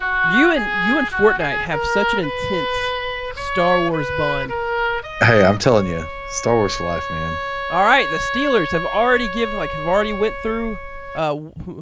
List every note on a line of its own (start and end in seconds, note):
0.00 0.55 F#4
0.55 1.11 G#4
1.11 1.39 F#4
1.39 1.67 G#4
1.71 2.21 A#4
2.21 3.34 B4
3.36 3.92 C#5
3.92 4.48 B4
4.48 5.02 A#4
5.02 5.58 D#5
5.63 11.21 C#5